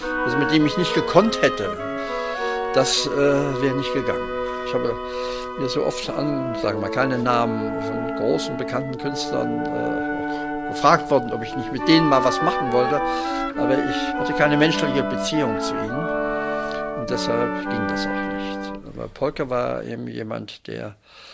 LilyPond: <<
  \new Staff \with { instrumentName = "flute" } { \time 4/4 \tempo 4 = 102 b'8 cis''8 dis''2 e''4 | fis''4 dis''2.~ | dis''2~ dis''16 e''4 cis''8.~ | cis''16 e''2. fis''8.~ |
fis''1 | a''4 g''2 fis''4~ | fis''4 e''2 d''4~ | d''2 b'2 | }
  \new Staff \with { instrumentName = "oboe" } { \time 4/4 fis'4 b'4 dis''4 cis''4~ | cis''4 b'2.~ | b'2.~ b'16 a'8.~ | a'1~ |
a'1 | d''4. cis''8 d''8 e''8 a'4 | b'2 a'8 e'8 fis'4~ | fis'4 a'4 g'2 | }
  \new Staff \with { instrumentName = "clarinet" } { \time 4/4 dis'4 gis'2. | fis'1~ | fis'2~ fis'16 e'4.~ e'16~ | e'16 cis'2. d'8.~ |
d'2.~ d'8 e'8 | fis'2 e'4 d'4~ | d'2 cis'4 a4~ | a4 d'2. | }
  \new Staff \with { instrumentName = "bassoon" } { \time 4/4 b8 ais8 gis8 ais8 c'8. gis16 cis'8 b8 | ais4 b2.~ | b2~ b16 gis4 a8.~ | a2.~ a16 d8.~ |
d1 | d'8 cis'8 b8 a8 b8 cis'8 d'8 cis'8 | b8 a8 g4 a4 d4~ | d4 fis4 g2 | }
>>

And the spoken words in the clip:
also mit dem ich nicht gekonnt hätte, das äh, wäre nicht gegangen. Ich habe mir so oft an, sage mal, keine Namen von großen bekannten Künstlern äh, auch gefragt worden, ob ich nicht mit denen mal was machen wollte, aber ich hatte keine menschliche Beziehung zu ihnen und deshalb ging das auch nicht. Aber Polka war eben jemand, der